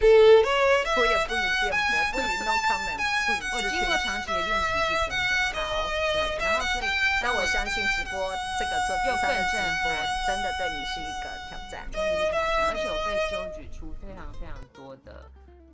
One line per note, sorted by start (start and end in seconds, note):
0.01 0.43 A4
0.43 0.85 C#5
0.85 1.27 E5
1.28 1.71 F#5
1.71 2.13 G#5
2.13 2.98 A5
2.98 3.40 G#5
3.40 4.26 F#5
4.27 5.10 E5
5.10 5.52 F#5
5.53 6.38 D#5
6.39 6.60 E5
6.60 6.81 F#5
6.81 7.23 G5
7.25 7.65 F#5
7.65 8.05 G5
8.05 11.88 F#5
11.94 12.32 D#5
12.32 12.73 E5
12.73 13.59 D#5